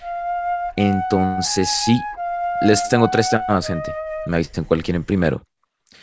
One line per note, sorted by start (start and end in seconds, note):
0.00 0.71 F5
0.74 1.44 F#5
1.44 2.15 G#5
2.16 2.87 F5
2.87 3.58 F#5
3.60 4.31 D#5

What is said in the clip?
Entonces, sí, les tengo tres temas, gente. Me avisen cuál quieren primero.